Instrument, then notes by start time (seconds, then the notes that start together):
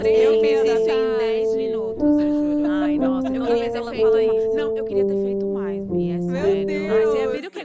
tuba
0.00 A3
1.99 D4
2.98 C4
3.44 A#3
3.96 A3
4.90 G3
5.90 F3
6.41 G3
6.88 A3